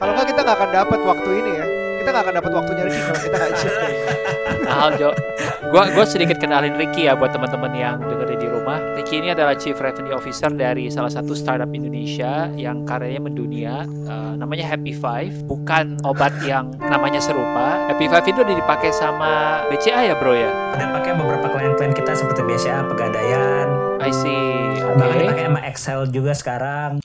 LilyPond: <<
  \new Staff \with { instrumentName = "trumpet" } { \time 4/4 \tempo 4 = 75 g''4 fis''4 e''4 fis''4 | e''2. fis''4~ | fis''2 e''2~ | e''4 fis''2.~ |
fis''1~ | fis''4 a''2. | g''2. e''4 | d''2 e''2 | }
  \new Staff \with { instrumentName = "horn" } { \time 4/4 b'4 a'8 b'8 cis''4 d''4 | cis''2. d''4 | a'1~ | a'1~ |
a'1~ | a'4 d''2 dis''4 | d''2 c''8 g'8 a'4~ | a'4 g'2. | }
  \new Staff \with { instrumentName = "trombone" } { \time 4/4 d'8 e'8 fis'8 g'8 a'2~ | a'1 | d'2 cis'2~ | cis'4 d'2.~ |
d'1~ | d'4 f'2.~ | f'2 e'8 d'8 c'4~ | c'4 b4 c'4 b4 | }
  \new Staff \with { instrumentName = "tuba" } { \time 4/4 b8 cis'8 d'4 g8 fis8 e8 d8 | a2. d4~ | d2 a2~ | a4 d2.~ |
d1~ | d4 d'4. c'8 ais8 a8 | ais8 a8 ais8 g8 c'8 ais8 a8 g8 | f4 g4 c2 | }
>>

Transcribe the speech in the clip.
Kalau nggak kita nggak akan dapat waktu ini ya. Kita nggak akan dapat waktunya Ricky kalau kita nggak chief kayaknya. Mahal Jo. Gua gua sedikit kenalin Ricky ya buat teman-teman yang dengerin di rumah. Ricky ini adalah Chief Revenue Officer dari salah satu startup Indonesia yang karyanya mendunia. Uh, namanya Happy Five. Bukan obat yang namanya serupa. Happy Five itu udah dipakai sama BCA ya bro ya? Udah pakai beberapa klien-klien kita seperti BCA, Pegadaian. I see. Oke. Bahkan dipakai sama Excel juga sekarang.